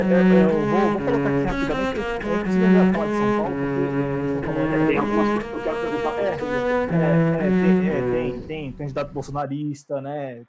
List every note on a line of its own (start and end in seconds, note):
0.00 0.49 F#3
0.49 0.98 G#3
0.98 1.47 C#3
1.50 1.71 C#4
1.71 1.96 C4
1.96 2.20 A#3
2.23 2.45 G#3
2.45 2.94 F#3
2.95 3.44 G#3
3.44 4.42 C#3
4.45 4.94 D#3
4.94 5.41 G#3
5.41 6.39 A#3
6.39 6.88 B3
6.89 7.38 E3
7.39 7.88 F#3
7.88 8.37 B2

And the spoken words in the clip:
É, eu vou, vou colocar aqui rapidamente, porque a gente, a gente, precisa ainda falar de São Paulo, porque é, a gente não falou ainda. É, tem algumas coisas que eu quero perguntar para é, você ainda sobre São é, Paulo. É, tem, é, tem, tem candidato bolsonarista, né?